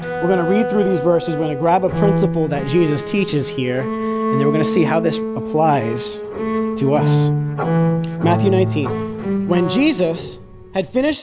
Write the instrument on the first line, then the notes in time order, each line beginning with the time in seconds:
double bass
0.00 B3
1.91 E3
2.56 G#3
3.80 A3
5.70 G#3
6.37 A3
6.96 D3
7.63 E3
8.22 A2
8.88 A3
9.22 G3
9.53 F#3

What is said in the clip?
to, we're going to read through these verses. We're going to grab a principle that Jesus teaches here, and then we're going to see how this applies to us. Matthew 19. When Jesus had finished